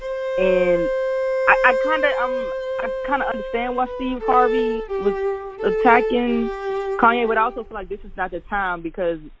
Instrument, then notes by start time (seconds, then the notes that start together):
violin
0.00 C5
3.84 B4
4.18 A4
4.87 G4
5.57 A4
6.24 G4